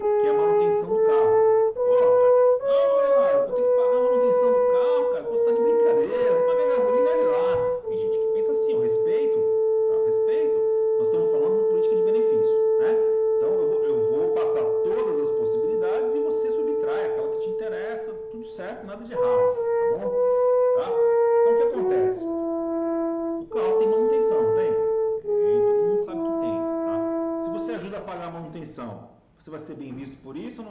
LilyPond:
\new Staff \with { instrumentName = "horn" } { \time 4/4 \tempo 4 = 69 gis'4 a'4 b'4 cis''4 | b'2 ais'4 b'4~ | b'4 a'2.~ | a'1~ |
a'1~ | a'2 b'8 ais'8 b'4 | ais'4 fis'8 e'4. a'4~ | a'4 gis'4 e'2 | }